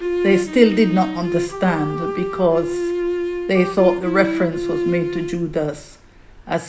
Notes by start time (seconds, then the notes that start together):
0.00 F4
0.45 D#4
1.24 F4
1.50 G4
2.51 F4
3.53 G4
3.77 F4
4.02 E4
4.50 F4